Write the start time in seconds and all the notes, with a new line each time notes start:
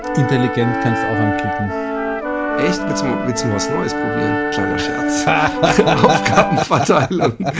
0.00 B3 D4 A4 F#5
0.56 C#4 E4 G5
1.09 D4 F#5
1.64 A3 C#4 E5
1.94 G4
2.20 B3 D4 F#4 D5
2.48 A3
2.75 G3 B4 E5
3.28 A3 C#4 A4
3.84 D3 D4 F#5
4.98 D4
5.25 C#4
5.53 B3 B4
5.77 A3
6.08 G3 G5